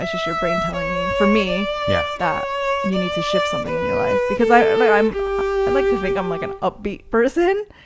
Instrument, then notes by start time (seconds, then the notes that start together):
violin
0.00 E5
0.73 C#5
1.46 D5
2.19 C#5
2.92 D5
3.66 B4
4.38 A4
5.13 G4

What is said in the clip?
it's just your brain telling you. For me, Yeah. that you need to shift something in your life because I like I'm I like to think I'm like an upbeat person,